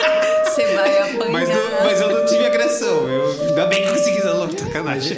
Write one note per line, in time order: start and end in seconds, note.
0.00 0.55 D#5
0.55 1.11 D5
1.13 1.38 A#4
1.38 1.66 C5
1.70 2.81 D5
2.81 3.07 A#4
3.07 3.35 C5
3.37 4.49 D5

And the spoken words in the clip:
Você vai apanhar. mas, não- mas eu não tive agressão. Eu, ainda bem que consegui Mas, sacanagem.